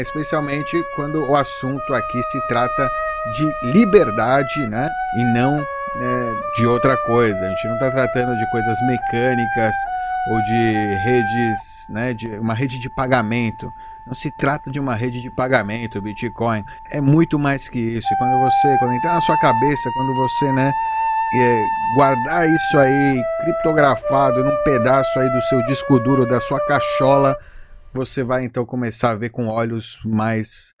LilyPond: \new Staff \with { instrumentName = "flute" } { \time 4/4 \tempo 4 = 70 cis''2 dis''2~ | dis''4 e''8 fis''4 cis''4 d''8~ | d''8 e''4 fis''4 g''4 fis''8~ | fis''8 g''4 a''2~ a''8~ |
a''1~ | a''4 g''4 a''4 ais''4 | a''2 g''4 e''4 | d''4 e''4 cis''4 d''4 | }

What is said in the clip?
Especialmente quando o assunto aqui se trata de liberdade, né? E não né, de outra coisa. A gente não está tratando de coisas mecânicas ou de redes, né? De uma rede de pagamento. Não se trata de uma rede de pagamento, Bitcoin. É muito mais que isso. E quando você, quando entrar na sua cabeça, quando você, né? É, guardar isso aí criptografado num pedaço aí do seu disco duro, da sua cachola, você vai então começar a ver com olhos mais,